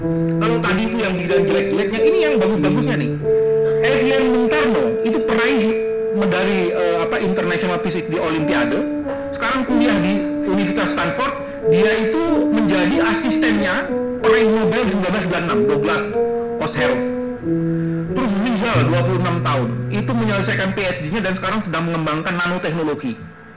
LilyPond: \new Staff \with { instrumentName = "tuba" } { \time 4/4 \tempo 4 = 93 e4 fis4 g4 a4 | d4 a2.~ | a1~ | a4 d'4 cis'4 d'4~ |
d'4 cis'4 a4 d'4 | e'8 dis'8 cis'8 b8 a4 fis4 | gis4 ais4 b4 e4 | fis4 b,2. | }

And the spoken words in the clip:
kalau tadi itu yang bilang jelek-jeleknya, ini yang bagus-bagusnya nih. Evelyn Mentarno itu peraih medali uh, apa International Physics di Olimpiade. Sekarang kuliah di Universitas Stanford. Dia itu menjadi asistennya peraih Nobel 1996, Douglas Osterhoff. Terus Rizal 26 tahun itu menyelesaikan PhD-nya dan sekarang sedang mengembangkan nanoteknologi.